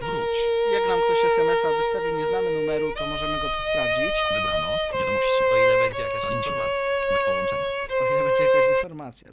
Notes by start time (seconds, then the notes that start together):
0.00 A#4
2.95 D#5
4.91 C5
5.92 C#5
7.89 C5